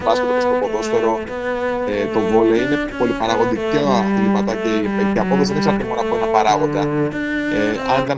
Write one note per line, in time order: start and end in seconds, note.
0.00 0.63 B3
0.63 1.27 A3
1.28 1.92 B3
1.93 2.55 A3
2.55 2.88 D4
2.91 3.24 C#4
3.24 3.56 B3
3.56 3.83 A3
3.83 4.48 G3
4.52 4.84 A3
4.84 5.16 G3
5.18 5.48 F#3
5.48 5.80 G3
5.82 6.46 A3
6.48 7.11 D3
7.11 7.75 D4
7.75 8.07 C4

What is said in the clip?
μπάσκετ, όπως είναι το ποδόσφαιρο, ε, το βόλε. Είναι πολυπαραγωγικό άθληματα και η, και η απόδοση δεν εξαρτάται μόνο από ένα παράγοντα. Ε, αν ήταν